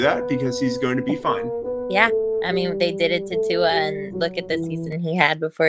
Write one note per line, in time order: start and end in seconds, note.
0.00 1.23 B3
1.25 1.63 A#3
1.63 2.04 B3
2.05 2.46 A3
2.48 3.30 G3
3.30 3.69 A3
3.69 4.11 G3
4.12 4.51 F#3
4.51 4.92 E3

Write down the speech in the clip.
that because he's going to be fine. Yeah. I mean, they did it to Tua, and look at the season he had before